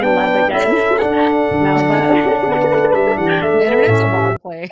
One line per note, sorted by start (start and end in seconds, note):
0.00 0.48 B3
0.00 0.50 D4
0.00 0.52 B4
0.00 0.51 G5
0.50 1.00 C#4
0.50 0.98 E4
0.50 2.45 A4
0.50 0.98 E5
0.98 3.65 D4
0.98 1.50 D4
0.98 2.92 F#5
1.50 1.97 D3
1.97 2.21 D4
2.24 2.47 C#4
2.47 2.70 B3
2.47 3.17 B4
2.70 2.92 A3
2.92 3.16 G3
2.92 3.17 E5
3.16 3.40 E3
3.16 3.41 G4
3.16 3.29 F#5
3.29 3.41 G5
3.41 3.86 A3
3.41 4.12 A4
3.41 4.36 E5
3.65 3.87 B3
3.86 4.34 A2
3.86 4.35 C#4
4.12 4.36 G4